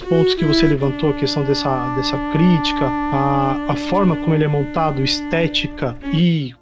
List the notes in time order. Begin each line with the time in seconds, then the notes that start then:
0.02 F#4
0.37 E4
0.79 D4
6.02 C#4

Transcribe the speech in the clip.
pontos que você levantou, a questão dessa, dessa crítica, a, a forma como ele é montado, estética e